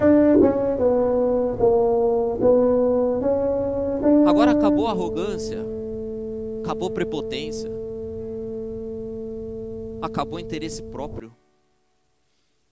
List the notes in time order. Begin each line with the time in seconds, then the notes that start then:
0.00 D4
0.41 C#4
0.78 B3
1.59 A#3
2.41 B3
3.21 C#4
4.02 D4
4.79 A3